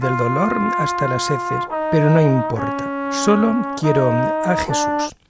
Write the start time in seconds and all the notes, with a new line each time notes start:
0.01 F4
1.70 D#4
2.56 C#4
3.82 D#4
4.69 D4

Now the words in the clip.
del dolor hasta las heces, pero no importa. Solo quiero a Jesús.